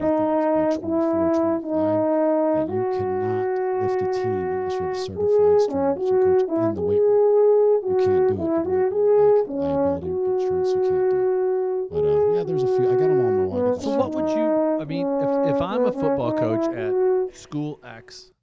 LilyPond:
\new Staff \with { instrumentName = "horn" } { \time 4/4 \tempo 4 = 111 dis'4. e'4. dis'4~ | dis'4 fis'2.~ | fis'4. gis'4 cis'8 fis'4 | e'8 gis'2 fis'4 e'8 |
fis'8 gis'4 cis'4 fis'4.~ | fis'2 gis'4 fis'4~ | fis'4 b8 cis'8 dis'4. cis'8~ | cis'4 b8 cis'8 dis'8 e'8 fis'4 | }